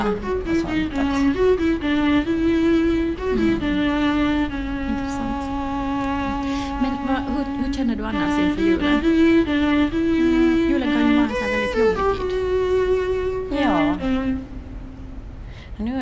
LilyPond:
\new Staff \with { instrumentName = "viola" } { \time 4/4 \tempo 4 = 133 gis'8 fis'8 e'8 dis'8 cis'4 fis'8 e'8 | d'4 e'2 fis'8 e'8 | d'2 cis'2~ | cis'1~ |
cis'2 d'4 e'8 d'8 | e'4 d'4 e'2 | d'4 b'4 a'8 g'8 fis'4~ | fis'2 d'4 c'4 | }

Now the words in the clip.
Mm. och sånt att. Intressant. Men vad, hur, hur känner du annars inför julen? Mm, Julen kan ju vara en så här väldigt jobbig tid. ja. Nu